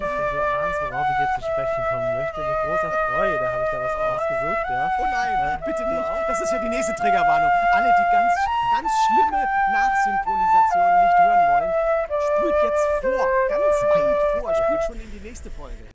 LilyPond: \new Staff \with { instrumentName = "flute" } { \time 4/4 \tempo 4 = 129 d''2 fis''4 e''4~ | e''4 dis''2.~ | dis''4 e''4 fis''2 | e''2. f''4~ |
f''2 g''16 ais''8. a''4 | g''2 a''4 f''4~ | f''4 e''4 d''2 | c''4 d''2 e''4 | }